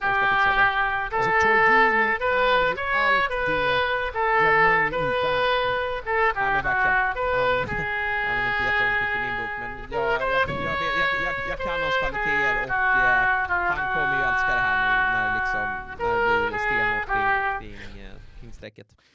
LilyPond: \new Staff \with { instrumentName = "oboe" } { \time 4/4 \tempo 4 = 109 g'2 a'2 | b'4 cis''4 b'4. a'8~ | a'4 b'2 a'8 g'8 | fis'4 b'4 gis'2~ |
gis'2 ais'8 c''8 cis''4~ | cis''4 c''4 gis'4 fis'4~ | fis'8 f'8 fis'2.~ | fis'4 ais'4 gis'4 g'4 | }